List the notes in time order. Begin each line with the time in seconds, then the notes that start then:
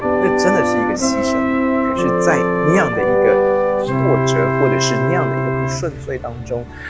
0.00 B3 D4 G4 D5
0.48 F4
0.97 C4 E4 E5
1.96 F3 A4 D5
2.92 G3 B3 G4
3.87 C3 E4 C5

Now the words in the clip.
那真的是一个牺牲。可是，在那样的一个挫折，或者是那样的一个不顺遂当中，